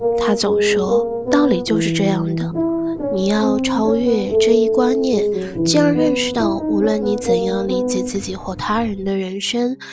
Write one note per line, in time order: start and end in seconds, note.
0.00 0.42 A#3
0.42 0.84 G#3
0.87 1.25 A#3
1.25 1.67 B3
1.67 2.52 E3
2.54 2.97 E4
2.99 3.40 C#4
3.40 3.83 C4
3.84 4.05 C#4
4.05 4.27 B3
4.29 5.11 A3
5.11 5.32 G#3
5.32 5.54 F#3
5.55 5.94 E3
5.94 6.37 B3
6.39 6.59 E4
6.59 6.80 D#4
6.81 7.02 C#4
7.02 7.23 B3
7.25 7.67 A#3
7.68 8.10 B3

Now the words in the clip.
他总说：“道理就是这样的。”你要超越这一观念，进而认识到，无论你怎样理解自己或他人的人生